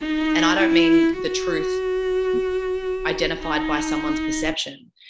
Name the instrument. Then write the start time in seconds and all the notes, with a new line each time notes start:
viola
0.01 D#4
0.58 E4
1.13 F#4
3.40 D#4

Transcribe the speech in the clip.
And I don't mean the truth identified by someone's perception,